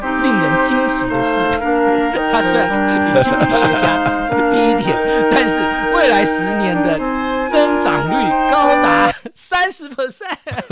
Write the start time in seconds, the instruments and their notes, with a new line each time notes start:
0.00 bassoon C4, clarinet D#4, oboe G4, flute C5
1.08 bassoon A3, oboe C5, flute F5
1.59 bassoon A#3, clarinet D4, oboe A#4
2.13 bassoon D#3, clarinet D#4, flute G5
2.41 bassoon F3
2.68 bassoon G3, clarinet D4
3.22 bassoon C4, clarinet D#4, oboe C5
3.50 bassoon A#3
3.75 bassoon G#3, flute F5
4.28 bassoon A#3, clarinet D4, oboe A#4
4.83 bassoon D#3, clarinet D#4, flute G5
6.45 bassoon D#4
6.72 bassoon D4
6.98 bassoon C4, oboe C5, flute G#5
7.48 bassoon D4, clarinet F4, oboe A#4
8.03 bassoon D#4, clarinet D#4, flute G5
8.29 oboe C5
8.56 bassoon B3, clarinet D4, oboe D5
8.86 flute F5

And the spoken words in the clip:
令人惊喜的是，他虽然比经济学家低一点，但是未来十年的 增长率高达三十 percent，